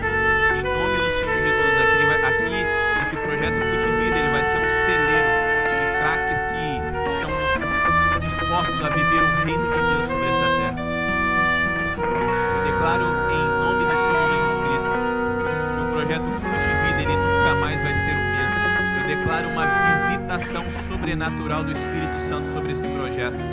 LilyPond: \new Staff \with { instrumentName = "oboe" } { \time 4/4 \tempo 4 = 95 a'4 b'4 a'2 | gis'4 a'2.~ | a'2. ais'8 c''8 | d''4 dis''4 d''4 ais'4 |
c''4 d''2 ais'4~ | ais'1~ | ais'2 gis'4 ais'4 | gis'2. g'4 | }